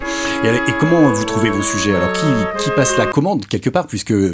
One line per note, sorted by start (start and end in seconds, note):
0.00 0.94 C#4
0.00 1.91 E4
0.00 1.26 G#4
0.00 1.88 C#5
0.94 1.24 B3
1.24 1.56 A3
1.24 2.54 C#5
1.56 1.87 G#3
1.87 2.50 F#3
1.87 2.54 A4
1.87 3.12 D#5
2.53 3.12 G#3
2.53 2.85 G#4
2.53 3.12 C5
2.85 3.12 F#4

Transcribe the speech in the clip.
Et, comment vous trouvez vos sujets Alors, qui, qui passe la commande quelque part, puisque